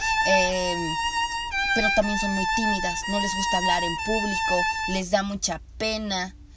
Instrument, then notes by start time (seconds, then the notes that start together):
violin
0.00 A5
0.52 A#5
1.51 G5
2.02 A5
3.02 A#5
3.98 A5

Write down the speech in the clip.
eh, pero también son muy tímidas, no les gusta hablar en público, les da mucha pena.